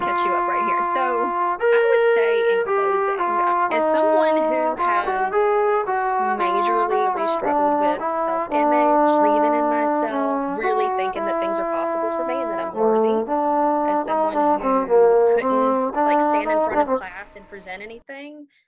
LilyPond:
\new Staff \with { instrumentName = "trombone" } { \time 4/4 \tempo 4 = 113 f'2. ais'4~ | ais'4 g'4 f'4 dis'4~ | dis'4 f'8 fis'8 gis'4 fis'4 | f'4 fis'8 e'8 d'4 e'4 |
d'2. cis'4 | fis'4 e'2. | a4 d'4. dis'8 d'8 c'8 | ais4 c'4 d'4 dis'8 d'16 c'16 | }